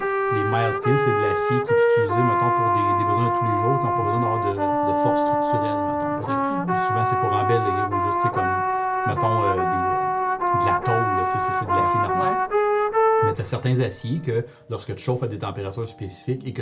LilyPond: \new Staff \with { instrumentName = "trombone" } { \time 4/4 \tempo 4 = 144 g'2 gis'2 | ais'4 f'2.~ | f'2. d'4~ | d'2. cis'4 |
fis'2. f'4 | fis'2 f'4 fis'4~ | fis'4 f'4 fis'2 | f'4 fis'4 gis'4 a'4 | }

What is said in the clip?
Puis les mild steel, c'est de l'acier qui est utilisé, mettons, pour des, des besoins de tous les jours, qui n'ont pas besoin d'avoir de, de force structurelle, mettons. tu sais. Ok. Mhm. Juste Souvent, c'est pour embellir ou juste, tu sais, comme, mettons, euh, des, euh, de la tôle, là, tu sais, c'est de l'acier normal. Ouais. Mais tu as certains aciers que lorsque tu chauffes à des températures spécifiques et que